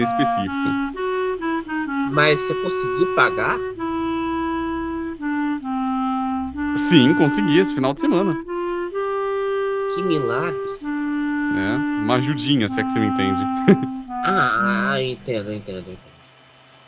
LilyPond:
\new Staff \with { instrumentName = "clarinet" } { \time 4/4 \tempo 4 = 128 ais4 cis'4 fis'4 e'8 dis'8 | cis'8 fis'2.~ fis'8 | e'2. d'4 | c'2 d'2~ |
d'4 e'4 f'4 g'4~ | g'2. d'4~ | d'2. c'4~ | c'2 b4 g4 | }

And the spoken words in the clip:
em específico. Mas você conseguiu pagar? Sim, consegui esse final de semana. Que milagre. né? Uma ajudinha, se é que você me entende. ah, entendo, entendo, entendo.